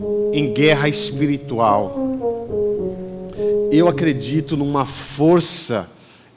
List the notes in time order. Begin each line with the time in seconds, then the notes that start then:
0.00 G#3
1.10 C#3
1.67 C#4
1.93 C4
2.20 A#3
2.50 G#3
2.78 F#3
3.36 G#3
3.90 C#3